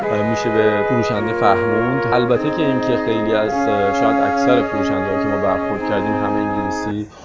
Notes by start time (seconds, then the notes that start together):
0.00 G#3 G#4 B4 D#5
1.13 A#3 F4 A#4 C#5
2.30 C4 D#4 G#4 D#5
3.45 C#4 F5
4.61 D#5
5.74 C4 D#4 G#5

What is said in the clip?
میشه به فروشنده فهموند. البته که اینکه خیلی از شاید اکثر فروشنده که ما برخورد کردیم همه انگلیسی